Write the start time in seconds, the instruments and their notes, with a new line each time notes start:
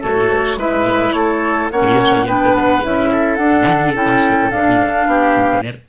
0.00 bassoon A3, clarinet F#4, oboe A4, flute C#5
0.56 bassoon G#3, clarinet E4, oboe B4, flute E5
1.12 bassoon A3, oboe A4, flute C#5
1.71 bassoon A#3, clarinet C#4, oboe C#5, flute F#5
2.25 bassoon B3, clarinet D4, oboe B4, flute G5
2.55 flute F#5
2.82 bassoon C#4, clarinet E4, flute E5
3.11 oboe A4
3.35 bassoon D4, clarinet D4, flute F#5
3.93 bassoon C#4, clarinet E4, flute G5
4.50 bassoon D4, clarinet D4, flute F5
5.07 bassoon B3, oboe G4